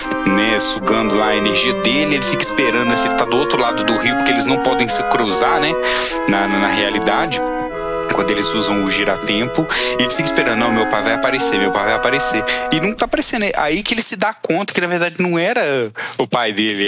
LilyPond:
<<
  \new Staff \with { instrumentName = "flute" } { \time 4/4 \tempo 4 = 148 c''2 dis''2 | d''2 c''4 f''4 | cis''4 dis''4 f''4 fis''4 | f''4 fis''4 dis''4 b'4 |
gis''4 fis''2 e''4~ | e''1 | dis''4 e''4 fis''4 e''4 | fis''4 dis''2. | }
  \new Staff \with { instrumentName = "oboe" } { \time 4/4 g'2 c''2~ | c''4 b'4 c''2 | ais'4. gis'4. ais'4 | b'4 cis''4 b'4 gis'4~ |
gis'4 cis''4 b'2~ | b'1~ | b'4 gis'2. | fis'1 | }
  \new Staff \with { instrumentName = "clarinet" } { \time 4/4 dis'2 g'2~ | g'4. f'8 dis'4 c'4 | f'4 dis'4 cis'2 | gis'4 fis'2 e'4~ |
e'2 dis'4 gis'4~ | gis'1 | fis'4 e'4 dis'4 cis'4~ | cis'4 b2. | }
  \new Staff \with { instrumentName = "bassoon" } { \time 4/4 c'2 c8 d8 dis8 f8 | g2 gis4 a4 | ais4 c'4 cis'4 ais4 | gis4 ais4 b4 e'8 dis'8 |
cis'4 a4 b4 e4~ | e1 | b4 cis'4 c'4 cis'4 | ais4 b2. | }
>>